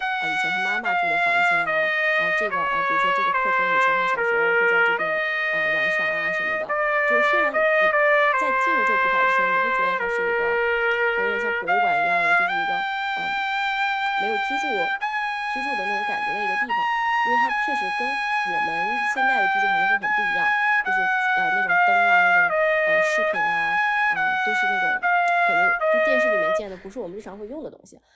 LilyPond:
\new Staff \with { instrumentName = "trumpet" } { \time 4/4 \tempo 4 = 72 fis''4 f''4 dis''4 cis''4 | c''4 ais'4 dis''2 | d''4 dis''8 d''8 c''2 | ais'2 f''4 g''4~ |
g''2 gis''2 | ais''4 gis''2 g''4 | gis''4 fis''4 f''4 dis''4 | gis''4 fis''4 f''4 dis''4 | }